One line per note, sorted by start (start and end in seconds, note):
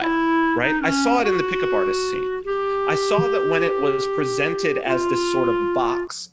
0.01 0.61 E4
0.61 0.80 D#4
0.80 1.21 C#4
1.21 2.43 F#4
2.43 4.85 G4
4.85 6.07 F4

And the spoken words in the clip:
it, right? I saw it in the pickup artist scene. I saw that when it was presented as this sort of box